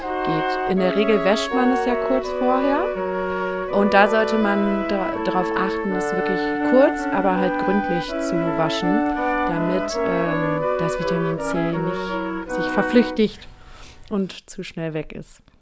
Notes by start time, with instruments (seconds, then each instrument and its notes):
0.00 bassoon D#4, clarinet F#4, oboe C5, flute F#5
0.74 bassoon C#4, clarinet G#4, oboe C#5, flute E5
1.49 bassoon A#3, clarinet F#4, flute F#5
1.86 flute E5
2.22 bassoon B3, oboe B4, flute D5
2.94 bassoon F#3, oboe A#4, flute C#5
3.66 bassoon B3, oboe B4, flute D5
4.04 bassoon A3
4.39 bassoon G#3, clarinet E4, flute E5
5.13 bassoon A3, oboe A4, flute C#5
5.87 bassoon D3, clarinet D4, flute F#5
6.57 bassoon D4
6.97 bassoon C#4
7.31 bassoon B3, oboe B4, flute G5
8.06 bassoon C#4, clarinet E4, flute E5
8.45 oboe A4
8.80 clarinet D4, bassoon D4, flute F#5
9.15 bassoon B3, oboe D5
9.53 bassoon G#3, oboe B4, flute E5
9.89 bassoon A#3, clarinet C#4, oboe C#5
10.23 bassoon B3, clarinet D4, flute D5
10.59 clarinet F#4, oboe B4
10.98 bassoon E3, clarinet G4, flute C#5
11.36 clarinet C#4, oboe A#4, flute D5
11.54 oboe G#4, flute E5
11.71 bassoon F#3, clarinet F#4, oboe A#4, flute C#5
12.08 clarinet E4
12.45 bassoon B2, clarinet D#4, oboe F#4, flute B4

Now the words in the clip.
geht. In der Regel wäscht man es ja kurz vorher. Und da sollte man darauf achten, es wirklich kurz, aber halt gründlich zu waschen, damit ähm, das Vitamin C nicht sich verflüchtigt und zu schnell weg ist.